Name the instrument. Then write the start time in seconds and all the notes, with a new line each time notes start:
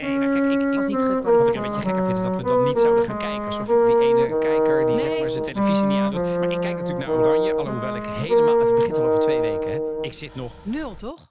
bassoon
0.00 C#4
0.91 C4
1.25 A#3
1.54 G#3
1.83 F#3
2.42 B3
2.74 A#3
3.07 G#3
3.67 A#3
4.28 D#3
5.54 G3
6.12 F3
7.05 D#3
7.65 G#3
8.28 A#3
8.88 D#3